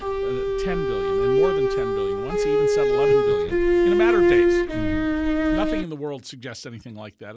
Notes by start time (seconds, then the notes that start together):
0.00 G4
2.29 G#4
3.50 F4
4.67 D#4